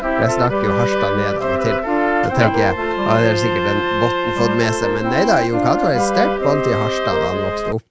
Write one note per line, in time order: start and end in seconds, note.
0.00 0.47 C4
0.00 0.23 E4
0.00 0.25 G4
0.00 0.45 E5
0.26 0.48 F4
0.26 0.49 A4
0.48 1.39 G3
0.48 1.84 G4
0.48 1.39 B4
0.48 1.40 D5
1.40 1.85 C4
1.40 1.58 C5
1.40 1.85 E5
1.58 1.81 B4
1.82 2.30 D4
1.82 2.29 F4
1.82 2.27 A4
1.82 2.29 F5
2.28 2.52 C4
2.28 2.76 E4
2.28 5.91 C5
2.28 2.71 G5
2.52 2.75 A#3
2.71 2.96 A3
2.71 5.01 F4
2.71 4.99 A5
2.96 3.19 G3
3.19 4.32 F3
4.34 4.57 G3
4.58 4.80 A3
4.80 5.00 A#3
5.00 5.46 C4
5.00 5.47 E4
5.00 5.48 G5
5.48 5.93 D4
5.48 5.93 F4
5.48 6.37 F5
5.93 6.38 G3
5.93 7.29 G4
5.93 6.40 B4
6.37 7.06 C4
6.37 7.72 C5
6.37 7.72 D#5
7.10 7.30 A#3
7.29 7.72 G#3
7.29 7.72 G#4